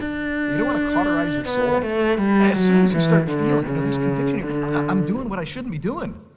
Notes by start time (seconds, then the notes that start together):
0.00 D4
1.45 B3
1.82 A3
2.17 G3
2.53 F#3
2.93 E3
3.27 D3
3.66 C#3
4.41 D3